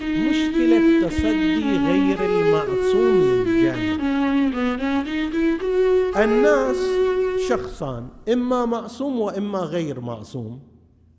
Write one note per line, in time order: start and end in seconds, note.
0.00 0.53 D#4
0.53 1.06 E4
1.10 1.61 D#4
1.61 2.14 C#4
2.16 2.66 G#4
2.66 3.45 F#4
3.45 3.71 E4
3.75 3.98 D#4
3.98 4.51 C#4
4.53 4.78 B3
4.78 5.04 C#4
5.05 5.31 D#4
5.32 5.59 E4
5.60 6.13 F#4
6.13 6.64 G#4
6.64 7.71 F#4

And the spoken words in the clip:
مشكلة تصدي غير المعصوم للجامع. الناس شخصان إما معصوم وإما غير معصوم.